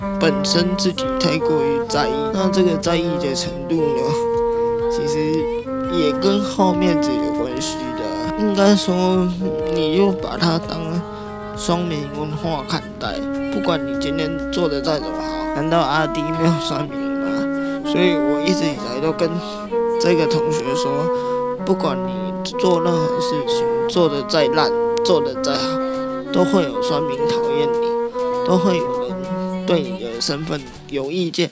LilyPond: \new Staff \with { instrumentName = "bassoon" } { \time 4/4 \tempo 4 = 64 g4 c'8 ais8 a8 g8 f4 | ais2 c'4 d'4 | dis'2 dis4 gis4~ | gis2 cis'2 |
dis'4 e'4 cis'4 d'4 | gis4 ais4 b4 fis4 | b4 ais8 gis8 ais4 c'4 | cis'8 b8 ais4 b4 fis4 | }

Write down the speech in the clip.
本身自己太过于在意，那这个在意的程度呢，其实也跟好面子有关系的。应该说，你就把它当。双明文化看待，不管你今天做的再怎么好，难道阿迪没有双明吗？所以我一直以来都跟这个同学说，不管你做任何事情，做的再烂，做的再好，都会有双明讨厌你，都会有人对你的身份有意见。